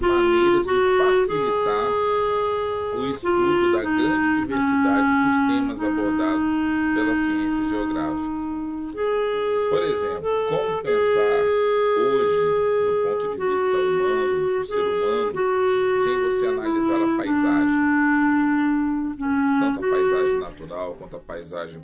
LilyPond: \new Staff \with { instrumentName = "clarinet" } { \time 4/4 \tempo 4 = 94 f'4 fis'4 gis'2~ | gis'4 f'4 dis'4 cis'4~ | cis'4 dis'2.~ | dis'2 gis'2 |
a'4 gis'2.~ | gis'4 fis'2 gis'4 | fis'2 e'4 d'4~ | d'2 cis'4 fis'4 | }